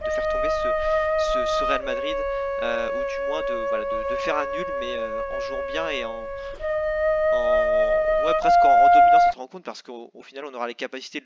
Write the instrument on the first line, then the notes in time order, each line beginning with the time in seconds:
flute
0.00 D#5
1.79 C#5
6.59 D#5
8.40 F5